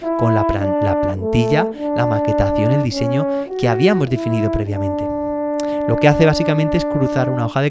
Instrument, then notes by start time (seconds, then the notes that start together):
horn
0.01 E4
0.58 D4
1.18 A3
1.73 D4
2.89 C#4
3.47 F#4
4.07 E4
4.65 D4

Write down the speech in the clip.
con la, la, plantilla, la maquetación, el diseño que habíamos definido previamente. Lo que hace básicamente es cruzar una hoja de